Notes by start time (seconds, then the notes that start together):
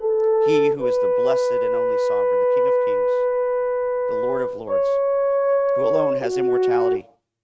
0.00 A4
0.79 B4
4.66 C#5
6.21 F#4